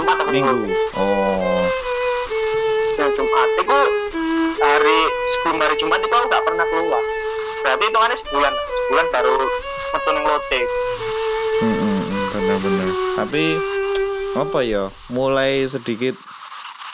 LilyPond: \new Staff \with { instrumentName = "violin" } { \time 4/4 \tempo 4 = 131 g'4. a'8 b'4 c''4 | b'4 a'4. gis'8 a'4 | gis'4 e'4 a'4 b'4 | a'1~ |
a'2 d''4 b'4 | a'8 b'8 cis''2 b'4 | a'2~ a'8 b'8 a'8 g'8 | fis'4 g'2. | }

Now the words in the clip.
minggu. Oh. Yang Jumat itu hari sebelum hari Jumat itu aku gak pernah keluar. Berarti hitungannya sebulan, sebulan baru metu nang lote. Mm, bener-bener. Tapi apa ya? Mulai sedikit